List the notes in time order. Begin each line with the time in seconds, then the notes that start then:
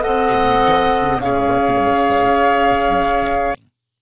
0.00 C4 A4 D#5 F#5
1.18 C#4 G#4 C#5 F5